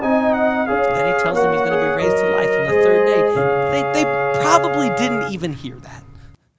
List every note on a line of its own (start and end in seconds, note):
0.00 0.68 C4
0.00 0.67 D#4
0.00 0.67 D#5
0.00 0.33 G#5
0.33 0.66 F#5
0.66 1.32 C#4
0.66 1.33 G#4
0.66 2.67 C#5
0.66 1.33 F5
1.32 1.98 A#3
1.32 1.68 F#4
1.32 1.98 F#5
1.69 2.01 G#4
1.98 2.67 F#3
1.98 2.67 A#4
1.98 3.32 D#5
2.67 3.34 G#3
2.67 5.34 G#4
2.67 3.33 C5
3.33 5.35 C#3
3.33 5.33 C#5
3.33 5.35 F5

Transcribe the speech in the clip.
Then he tells them he's going to be raised to life on the third day. They, they probably didn't even hear that